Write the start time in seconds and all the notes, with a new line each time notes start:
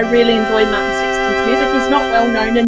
0.00 C4 G4 E5 G5